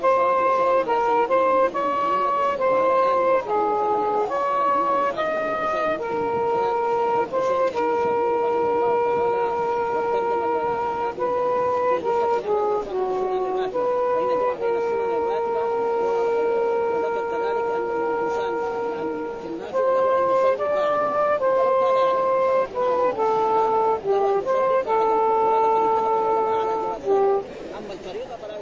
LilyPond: \new Staff \with { instrumentName = "saxophone" } { \time 4/4 \tempo 4 = 70 c''4 ais'8 c''8 cis''4 c''4 | gis'4 cis''4 dis''4 ais'4~ | ais'8 c''8 ais'2.~ | ais'4 b'4 ais'8 gis'8 fis'4 |
b'4 ais'2.~ | ais'2. c''4 | d''4 c''4. b'8 a'4 | g'8 c''8 a'2~ a'8 g'8 | }